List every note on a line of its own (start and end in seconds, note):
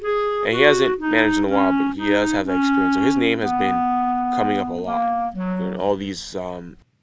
0.00 0.48 G#4
0.49 0.97 F#4
0.97 1.46 D#4
1.46 1.94 C#4
1.96 2.43 D#4
2.43 3.39 C#4
3.39 4.84 B3
4.84 5.32 A#3
5.32 5.81 F#3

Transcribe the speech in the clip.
and he hasn't managed in a while, but he does have that experience. So his name has been coming up a lot. You know, all these um,